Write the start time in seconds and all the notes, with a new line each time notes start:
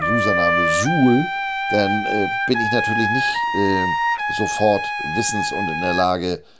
0.00 D5
0.84 G5
2.53 G#5
3.34 A#5
4.18 G#5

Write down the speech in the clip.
Username Suhl, dann äh, bin ich natürlich nicht äh, sofort wissens und in der Lage,